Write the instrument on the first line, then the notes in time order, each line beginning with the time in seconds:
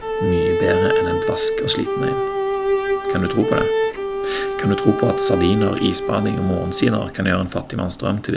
violin
0.00 A4
1.83 G4
3.41 A4
3.95 G4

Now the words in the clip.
mye bedre enn en dvask og sliten en. Kan du tro på det? Kan du tro på at sardiner, isbading og morgensider kan gjøre en fattigmanns drøm til